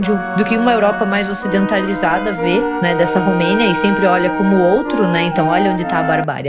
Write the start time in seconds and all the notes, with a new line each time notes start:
0.00 F#3 A#3 F#4 C#5
1.39 B3 D#4 D#5
1.87 G#3 B4 F5
2.35 A#3 D4 A#4
2.58 F#5
2.82 D#3 D#4
3.30 G5
4.24 D#4
4.82 D4 F4 G#5
5.30 D#4 G5
5.77 C4 A4 F5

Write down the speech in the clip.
de, do que uma Europa mais ocidentalizada vê, né, dessa Romênia, e sempre olha como outro, né, então olha onde tá a barbárie,